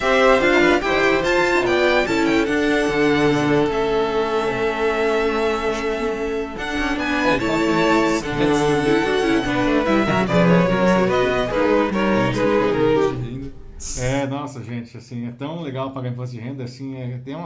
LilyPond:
<<
  \new Staff \with { instrumentName = "violin" } { \time 4/4 \tempo 4 = 146 e''4 f''4 g''4 a''4 | g''4 a''8 g''8 fis''2~ | fis''4 e''2.~ | e''1 |
fis''4 gis''4 a''2 | fis''1 | e''4 d''8 cis''4. dis''4 | b'4 cis''4 b'4 ais'4 | }
  \new Staff \with { instrumentName = "violin" } { \time 4/4 c''4. b'8 c''2 | d''4 a'2.~ | a'1~ | a'1~ |
a'4 b'4 cis''2 | a'2. b'4~ | b'8 ais'8 b'4 ais'4 b'4 | dis'4 ais'4 gis'4. g'8 | }
  \new Staff \with { instrumentName = "viola" } { \time 4/4 g'4 f'4 g'4 f'4~ | f'4 e'4 d'2~ | d'4 cis'2.~ | cis'1 |
d'2 e'2 | d'4. e'8 fis'8 e'8 d'4 | e'8 fis'8 gis'4 fis'2 | gis'4 dis'2. | }
  \new Staff \with { instrumentName = "cello" } { \time 4/4 c'4 d'4 e'4 f'4 | b4 cis'4 d'4 d4~ | d4 a2.~ | a1 |
d'8 cis'8 b4 a2 | d2 d'8 cis'8 b8 a8 | g8 fis8 f4 fis4 b4 | ais8 gis8 g4 gis4 dis4 | }
>>